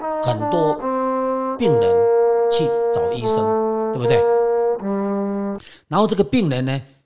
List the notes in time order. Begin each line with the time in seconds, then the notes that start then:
0.00 D#4
0.38 D4
0.80 C4
1.59 A#3
3.19 A3
3.99 A#3
4.80 G3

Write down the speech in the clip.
很多病人去找医生，对不对？然后这个病人呢，